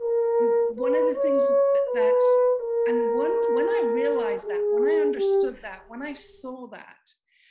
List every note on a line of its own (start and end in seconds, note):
0.00 0.73 A#4
0.77 1.13 B4
1.13 1.86 C#5
1.86 2.59 B4
2.59 4.42 A#4
4.43 5.15 G#4
5.15 5.52 G4